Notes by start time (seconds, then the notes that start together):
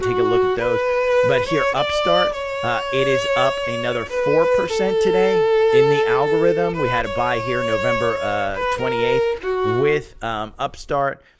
0.00 F#4
0.58 B4
1.45 C#5
1.76 D5
2.32 C#5
4.09 B4
4.68 A4
6.74 B4
7.04 C#5
8.55 B4
8.78 A#4
9.42 F#4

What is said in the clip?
take a look at those. But here, Upstart, uh, it is up another 4% today in the algorithm. We had a buy here November uh, 28th with um, Upstart.